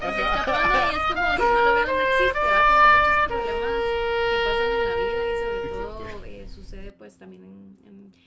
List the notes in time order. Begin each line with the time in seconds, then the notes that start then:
0.00 D#5
0.47 D5
0.93 D#5
1.15 F5
1.39 A#4
1.86 C5
2.34 D5
3.29 A#4